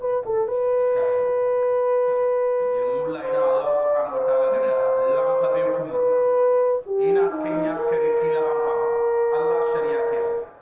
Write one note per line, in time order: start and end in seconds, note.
0.00 0.23 B4
0.25 0.47 A4
0.47 3.20 B4
3.21 3.63 C5
3.63 4.08 D5
4.11 5.90 C5
5.90 6.81 B4
6.86 7.30 G4
7.30 7.75 D#4
7.75 10.48 A#4